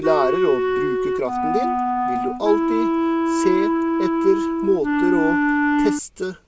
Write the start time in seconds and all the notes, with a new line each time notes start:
0.00 F#4
1.22 B3
2.42 E4
4.81 D4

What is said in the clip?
lærer å bruke kraften din, vil du alltid se etter måter å teste